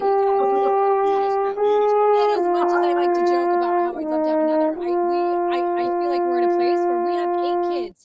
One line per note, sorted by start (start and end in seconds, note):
0.00 1.56 G4
1.56 2.35 G#4
2.35 3.93 F4
3.95 4.74 D#4
4.75 7.91 F4